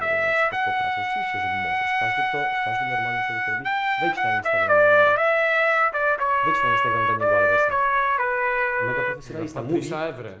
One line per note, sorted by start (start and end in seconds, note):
0.00 0.50 E5
0.51 3.64 F#5
3.64 4.14 G5
4.16 4.41 F#5
4.44 4.68 E5
4.68 5.17 D5
5.17 5.92 E5
5.93 6.18 D5
6.19 7.20 C#5
7.20 7.70 D5
7.70 8.18 C#5
8.18 9.19 B4